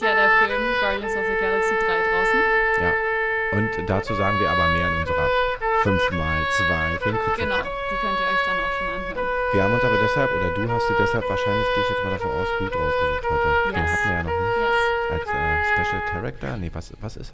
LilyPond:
\new Staff \with { instrumentName = "oboe" } { \time 4/4 \tempo 4 = 118 a'4 b'4 a'2~ | a'1 | cis''2 b'4 a'8 b'8 | cis''4.~ cis''16 b'16 a'8 b'8 cis''4~ |
cis''2 b'2~ | b'4 ais'4 b'2 | ais'4 b'4 ais'4 gis'4 | ais'2 gis'2 | }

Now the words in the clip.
ja der Film Guardians of the Galaxy 3 draußen. Ja. Und dazu sagen wir aber mehr in unserer 5x2 Filmkritik. Genau, die könnt ihr euch dann auch schon anhören. Wir haben uns aber deshalb, oder du hast dir deshalb wahrscheinlich, gehe ich jetzt mal davon aus, Groot rausgesucht heute. Den Yes. hatten wir ja noch nicht. Yes, Als äh, Special Character? Nee, was, was ist